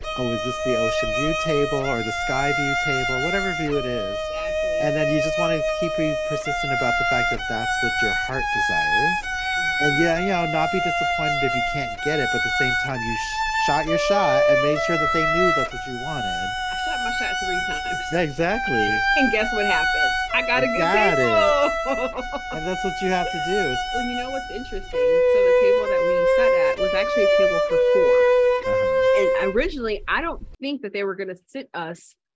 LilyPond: \new Staff \with { instrumentName = "violin" } { \time 4/4 \tempo 4 = 65 dis''2 f''2 | dis''2. f''4 | fis''4 gis''4 fis''4 f''4~ | f''4 fis''4 a''4 d''4 |
e''4 fis''2. | g''4 fis''4 e''2 | fis''2. b'4 | c''4 d''4 b'4 c''4 | }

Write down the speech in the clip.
oh is this the ocean view table or the sky view table or whatever view it is exactly. and then you just want to keep being persistent about the fact that that's what your heart desires and Mhm. yeah you know not be disappointed if you can't get it but at the same time you sh- shot your shot and made sure that they knew that's what you wanted I shot my shot three times. yeah exactly And guess what happened? I got You a good got table. and that's what you have to do well, you know what's interesting? So the table that we sat at was actually a table for four. Uh-huh And originally, I don't think that they were going to sit us